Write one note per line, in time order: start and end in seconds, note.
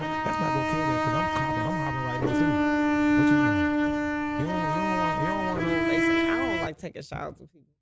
0.00 2.22 D#4
2.25 4.45 D4
4.45 5.57 D#4
5.58 6.67 E4